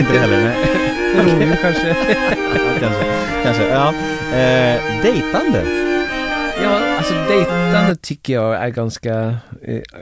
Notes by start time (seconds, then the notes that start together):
0.00 D#4 G4 A#4 G5
0.25 D4 F4
0.47 C4 D#4 C5 G#5
0.92 D4 F4 A#4
1.42 D#4 G5
1.88 C4 C5 G#5
2.34 A#3 G4 G5
2.80 G#3 C5 F5
3.26 A#3 D4 A#4
3.74 D#3 D#4 G5
5.16 D#4
5.61 D4 F4 G#5
5.85 G5
6.08 C4 D#4 D#5
6.28 A#3 D4
6.54 A3 C4 F5
6.77 B3 D4 D5
7.00 C4 D#4 D#5
7.22 G4 C5
7.46 F3 G#4 F5
7.70 D5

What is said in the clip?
inte det heller, nej. Rovdjur kanske. ja, kanske, kanske, ja. Eh, dejtande? Ja, alltså dejtande tycker jag är ganska, eh,